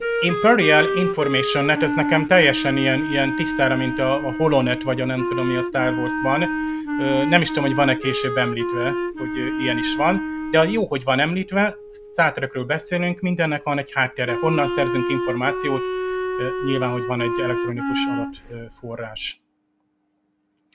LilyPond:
\new Staff \with { instrumentName = "clarinet" } { \time 4/4 \tempo 4 = 105 ais'8 gis'8 g'4 gis'4 d'4 | dis'1~ | dis'4 f'4 dis'2 | d'4 dis'4 gis'4 f'4 |
dis'2. gis'4~ | gis'1~ | gis'4 f'2 fis'4~ | fis'2 f'4 cis'4 | }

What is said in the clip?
Imperial Information Net, ez nekem teljesen ilyen, ilyen tisztára, mint a, a Holonet, vagy a nem tudom mi a Star Wars-ban, nem is tudom, hogy van-e később említve, hogy ilyen is van, de jó, hogy van említve, Star beszélünk, mindennek van egy háttere, honnan szerzünk információt, nyilván, hogy van egy elektronikus adatforrás.